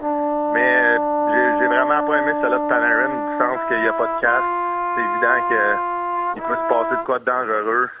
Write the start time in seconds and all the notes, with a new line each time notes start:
0.00 D4
3.53 E4
4.25 F4
6.38 E4